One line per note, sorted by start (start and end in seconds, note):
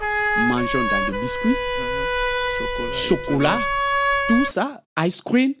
0.00 0.56 G#4
0.56 1.11 C#5
1.11 3.38 B4
3.39 4.51 C#5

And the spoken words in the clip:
mangeons dans des biscuits, Mhm. Chocolat. chocolat, tout ça, ice cream.